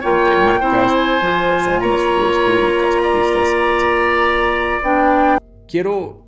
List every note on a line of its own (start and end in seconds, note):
0.00 0.61 A#3
0.00 0.60 F4
0.00 0.60 C#5
0.00 0.92 G5
0.60 1.21 C4
0.60 1.20 E4
0.60 1.80 C5
0.92 1.79 G#5
1.21 1.81 F3
1.21 4.82 F4
1.79 4.81 A#3
1.79 3.01 C#5
1.79 4.79 A#5
3.02 5.38 D5
4.81 5.38 B3
4.81 5.38 D4
4.81 5.38 G5